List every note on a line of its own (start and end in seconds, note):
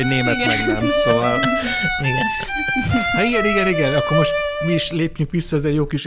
0.00 0.80 F#5
0.80 1.21 D5
1.23 1.63 E5
1.63 2.03 F#5
2.03 2.44 A5
2.47 2.88 G5
2.90 3.31 F5
3.31 3.71 E5
3.71 4.95 D5